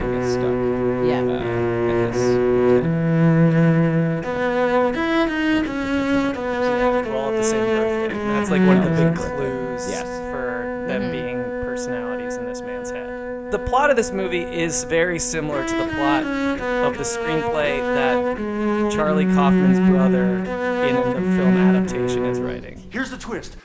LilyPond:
\new Staff \with { instrumentName = "cello" } { \time 4/4 \tempo 4 = 85 b,2 ais,4 b,4 | e2 b4 e'8 dis'8 | cis'4 b4 a4. gis8 | fis8 e8 b2.~ |
b1~ | b2 e'8 dis'8 cis'8 b8 | ais4 b4 gis4 fis4~ | fis4 b4 fis4 b,4 | }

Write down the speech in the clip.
and get stuck Yeah. uh, at this motel with a bunch of potential murderers. Yeah, who all have the same birthday, and that's like one of the the big clues Yes. for them Mhm. being personalities in this man's head. The plot of this movie is very similar to the plot of the screenplay that Charlie Kaufman's brother in, in the film adaptation is writing. Here's the twist.